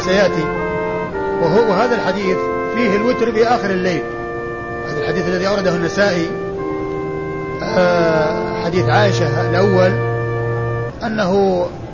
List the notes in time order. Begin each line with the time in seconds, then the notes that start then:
0.00 F3 F4 A4 C5
0.56 D#4
1.10 G3 D4 G4 A#4
2.16 A3 C4 F4 C5
3.28 A#3 D5
4.92 A3
5.45 G3 G4
6.00 F3
6.55 D#3 C5
7.63 F3 A3 F4
8.73 A#2 A#3 D5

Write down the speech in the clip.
سيأتي. وهو وهذا الحديث فيه الوتر في آخر الليل. هذا الحديث الذي أورده النسائي آه، حديث عائشة الأول أنه